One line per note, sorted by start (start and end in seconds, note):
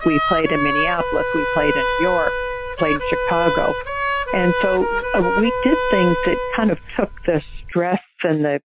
0.00 0.43 D#5
0.44 0.97 C#5
0.97 2.77 B4
2.77 2.98 C#5
2.99 3.84 B4
3.85 4.26 C#5
4.26 4.79 B4
4.81 5.02 A#4
5.02 5.21 B4
5.21 5.42 A#4
5.42 6.70 B4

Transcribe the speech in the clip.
we played in Minneapolis, we played in New York, played in Chicago. And so uh, we did things that kind of took the stress and the